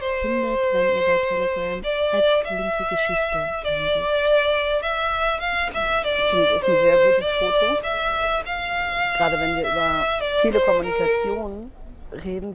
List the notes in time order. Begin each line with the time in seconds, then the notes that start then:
0.00 C5
1.83 D5
2.44 E5
3.64 D5
4.82 E5
5.40 F5
5.74 E5
6.04 D5
6.61 C5
7.20 D5
7.83 E5
8.45 F5
9.63 E5
10.20 D5
10.52 C5
10.82 A#4